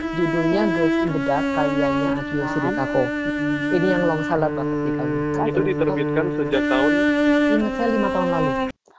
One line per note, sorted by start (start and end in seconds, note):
0.00 1.07 E4
1.07 2.16 C#4
2.16 4.34 D4
4.35 6.52 D3
6.52 7.60 D4
7.60 8.69 C4